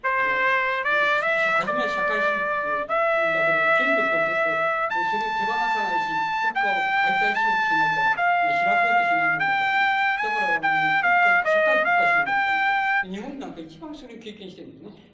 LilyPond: \new Staff \with { instrumentName = "trumpet" } { \time 4/4 \tempo 4 = 147 c''2 d''4 e''4 | d''2. e''4~ | e''1 | a''1 |
g''2 a''2 | f''2. g''4~ | g''4 gis''4 g''4 f''4 | dis''4 f''4 g''2 | }